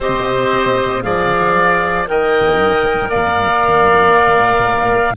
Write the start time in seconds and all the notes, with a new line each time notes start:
0.00 C4 G4 C5 D#5
1.02 F3 G#4 D5 F5
2.06 D#3 A#4 D#5 G5
3.09 A#3 D5 F5